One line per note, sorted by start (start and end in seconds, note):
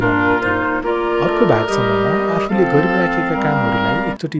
0.00 0.82 A#2
0.00 0.39 D4
0.00 0.82 F4
0.00 0.41 A#4
0.41 0.83 D#4
0.41 0.82 C5
0.82 1.24 A#3
0.82 1.66 F4
0.82 2.49 A#4
0.82 1.66 D5
1.26 1.68 A3
1.66 2.50 G3
1.66 2.50 G4
1.66 2.48 D#5
2.48 3.34 F3
2.48 4.16 C4
2.48 3.32 A4
2.48 4.15 F5
3.32 4.16 G3
3.32 4.16 A#4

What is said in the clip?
रणनीति हो। अर्को भागसम्ममा आफूले गरिराखेका कामहरूलाई एकचोटि